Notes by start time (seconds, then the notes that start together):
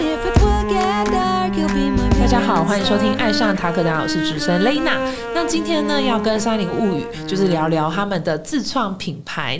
0.00 A#3
0.41 G#3
1.23 G3
2.78 C4
3.16 D4
3.58 A#3
3.95 D#4
4.38 D4
4.75 C4
5.14 A#3
5.53 G#3
6.38 A#3
7.13 D#3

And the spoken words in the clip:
If it will get dark, you'll be my 大家好，欢迎收听《爱上塔可达》，我是主持人雷娜。那今天呢，要跟三菱物语就是聊聊他们的自创品牌。